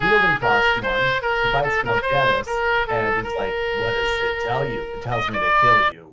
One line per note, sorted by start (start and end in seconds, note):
0.00 0.39 G#4
0.41 0.82 A#4
0.82 1.22 C5
1.22 1.62 A#4
1.63 1.83 A4
1.85 2.02 A#4
2.02 2.43 C5
2.46 2.87 A#4
2.87 3.23 A4
3.23 5.06 A#4
5.11 5.31 D#5
5.32 5.92 D5